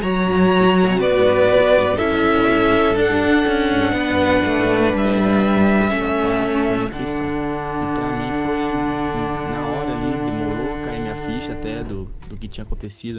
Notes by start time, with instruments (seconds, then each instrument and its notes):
0.00 cello F#3, viola F#4, violin C#5 A#5
0.98 cello B3, violin B4 D5
1.96 cello C#4, viola E4, violin A4 E5
2.95 cello D4, viola D4, violin F#5
3.47 cello C#4
3.92 cello B3, violin B4
4.45 cello A3
4.93 cello G3, violin E5
5.89 cello A3, viola C#4, violin A4
6.91 cello D3, viola D4, violin F#5